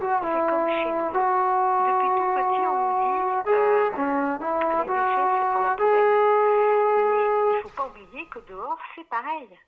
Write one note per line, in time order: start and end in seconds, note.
0.00 0.22 F#4
0.22 1.13 E4
1.13 3.45 F#4
3.45 3.92 G#4
3.95 4.40 C#4
4.40 4.86 E4
4.87 5.78 F#4
5.78 7.64 G#4